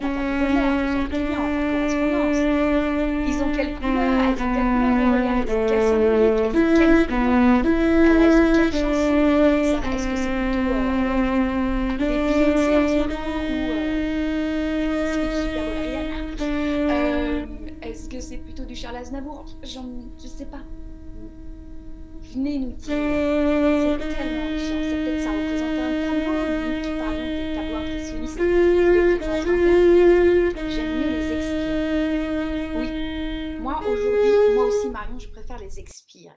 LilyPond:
\new Staff \with { instrumentName = "viola" } { \time 4/4 \tempo 4 = 55 cis'4 d'2~ d'8 c'8 | b4 a4 e'8 b8 e'4 | d'4 c'2 d'4 | dis'2. d'4 |
dis'1~ | dis'4 d'4 dis'2~ | dis'2 f'8. dis'16 f'4 | dis'2. gis'4 | }